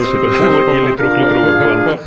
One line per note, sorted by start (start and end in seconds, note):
0.00 0.97 C4
0.00 0.98 G4
0.00 0.97 C5
0.00 0.98 D#5
0.97 1.94 D4
0.97 1.94 F4
0.97 1.46 A#4
0.97 1.94 F5
1.46 1.94 G#4